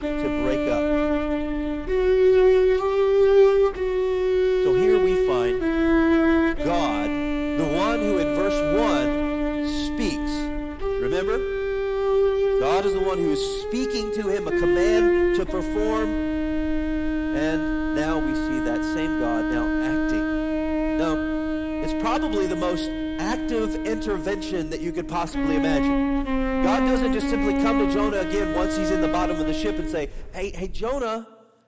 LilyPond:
\new Staff \with { instrumentName = "viola" } { \time 4/4 \tempo 4 = 64 d'2 fis'4 g'4 | fis'2 e'4 d'4~ | d'2.~ d'8 g'8~ | g'2~ g'8 gis'4 f'8~ |
f'8 dis'2.~ dis'8~ | dis'1~ | dis'2. cis'4 | c'4 cis'4 dis'2 | }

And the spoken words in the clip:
to break up. So here we find God the one who in verse 1 speaks. Remember? God is the one who is speaking to him a command to perform. And now we see that same God now acting. Now, it's probably the most active intervention that you could possibly imagine. God doesn't just simply come to Jonah again once he's in the bottom of the ship and say, Hey, hey, Jonah,